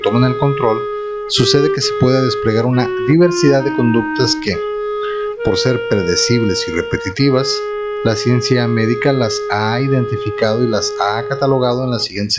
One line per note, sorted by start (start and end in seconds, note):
0.00 1.33 G#4
1.34 1.78 G4
1.78 2.68 G#4
2.69 3.14 F#4
3.17 3.56 F4
3.56 4.45 D#4
4.49 5.36 G#4
5.36 7.15 A#4
7.16 12.07 G#4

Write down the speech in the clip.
toman el control, sucede que se puede desplegar una diversidad de conductas que, por ser predecibles y repetitivas, la ciencia médica las ha identificado y las ha catalogado en las siguientes